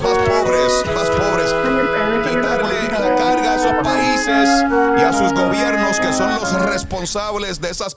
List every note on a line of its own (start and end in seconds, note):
0.00 0.43 A#3
0.00 0.83 F#4
0.00 0.42 C#5
0.00 0.24 F#5
0.24 0.42 E5
0.42 0.84 B3
0.42 3.60 B4
0.42 0.84 D#5
0.83 2.96 E3
0.83 2.96 G#4
0.83 2.98 E5
2.96 3.81 B3
2.96 4.25 D#4
2.96 3.82 F#5
3.60 3.82 A4
3.82 4.24 C4
3.82 4.69 G#4
3.82 4.24 G#5
4.24 4.66 C#4
4.24 5.96 C#4
4.24 4.68 F5
4.69 5.10 A#3
4.69 4.91 F#4
4.69 5.11 F#5
4.92 5.12 G#4
5.10 5.31 G#3
5.10 5.54 A#4
5.10 5.33 F5
5.33 5.53 F#3
5.33 6.40 D#5
5.53 5.96 G#3
5.53 6.18 G#4
5.96 6.39 G#2
5.96 6.38 C4
6.18 6.39 F#4
6.39 6.81 C#3
6.39 6.82 G#3
6.39 6.84 F4
6.39 6.82 C#5